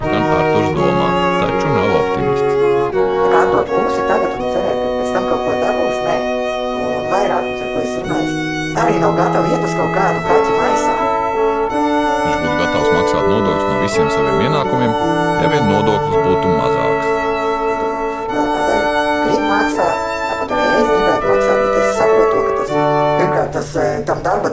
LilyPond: <<
  \new Staff \with { instrumentName = "violin" } { \time 4/4 \tempo 4 = 82 ais'4 cis''4 ais'4 gis'4 | fis'4 cis''4 dis''2~ | dis''2. fis''4 | e''1 |
fis''2 e''2 | fis''2 e''2~ | e''4 fis''4. g''8 a''4 | g''8 fis''8 e''2 d''4 | }
  \new Staff \with { instrumentName = "saxophone" } { \time 4/4 fis'4 gis'4. fis'4 f'8 | cis'4 fis'2.~ | fis'1 | gis'2 a'2~ |
a'4 b'2 a'4~ | a'1~ | a'1 | d''2 cis''4 a'4 | }
  \new Staff \with { instrumentName = "trombone" } { \time 4/4 dis'4 cis'2. | ais4 cis'4 b2~ | b1~ | b2 cis'8 d'8 e'8 cis'8 |
d'2. cis'4 | d'2 cis'2~ | cis'4 d'2 e'4 | d'4 b'4 a'8 g'8 fis'4 | }
  \new Staff \with { instrumentName = "tuba" } { \time 4/4 dis4 f4 fis4 cis4 | fis4 ais4 b2~ | b2. dis4 | e2 a8 b8 cis'8 a8 |
d'8 cis'8 b8 a8 g4 a8 g8 | fis8 e8 d4 a2~ | a4 d'2 cis'4 | b8 a8 g4 a4 d4 | }
>>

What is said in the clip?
gan Arthurs domā, taču nav optimists. Atdot pusi tagad un cerēt, ka pēc tam kaut ko dabūs, nē. Un vairākums, ar ko es runāju, arī nav gatavi iet uz kaut kādu kaķi maisā. Viņš būtu gatavs maksāt nodokļus no visiem saviem ienākumiem, ja vien nodoklis būtu mazāks. Es domāju, kā daļa grib maksāt, tāpat arī es gribētu maksāt, bet es saprotu, to, ka tas pirmkārt tas, tam darba